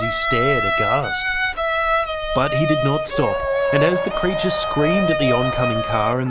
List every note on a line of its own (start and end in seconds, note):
0.00 1.02 E5
1.03 1.53 F#5
1.56 2.05 E5
2.05 3.06 D#5
3.10 4.10 C#5
4.10 6.13 D#5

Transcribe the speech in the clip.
he stared aghast. But he did not stop, and as the creature screamed at the oncoming car in